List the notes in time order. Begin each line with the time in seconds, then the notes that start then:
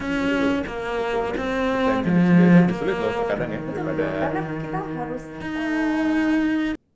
0.00 C#4
0.66 A#3
1.36 C4
2.04 F3
2.69 A#3
3.38 D#3
5.41 D#4